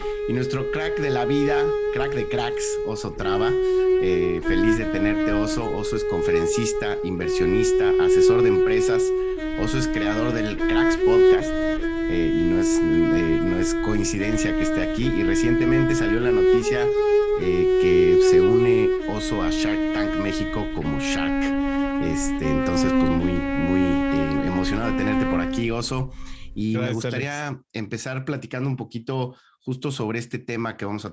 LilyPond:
\new Staff \with { instrumentName = "viola" } { \time 4/4 \tempo 4 = 75 gis'1 | fis'4. e'8 dis'4 gis'4~ | gis'4 fis'2~ fis'8. dis'16~ | dis'4~ dis'16 e'8 fis'8 dis'8 e'4~ e'16~ |
e'4.~ e'16 dis'4 e'4~ e'16~ | e'16 fis'8 gis'4 fis'2 dis'16~ | dis'2 cis'2 | c'4 cis'2 c'4 | }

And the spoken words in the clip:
Y nuestro crack de la vida, crack de cracks, Oso Traba. Eh, feliz de tenerte, Oso. Oso es conferencista, inversionista, asesor de empresas. Oso es creador del Cracks Podcast. Eh, y no es, eh, no es coincidencia que esté aquí. Y recientemente salió la noticia eh, que se une Oso a Shark Tank México como Shark. Este, entonces, pues muy, muy emocionado de tenerte por aquí, Oso. Y Gracias, me gustaría empezar platicando un poquito justo sobre este tema que vamos a